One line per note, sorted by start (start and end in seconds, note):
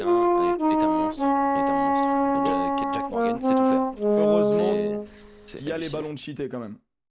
0.00 0.56 F4
0.57 1.13 D#4
1.14 3.09 C#4
3.09 3.37 A#3
3.38 3.93 C4
3.93 5.05 G#3